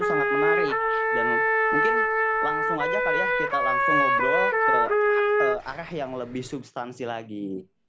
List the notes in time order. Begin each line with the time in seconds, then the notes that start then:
0.00 G#4
0.71 A4
2.79 B4
3.51 C#5
4.19 B4
4.52 A4
4.89 G#4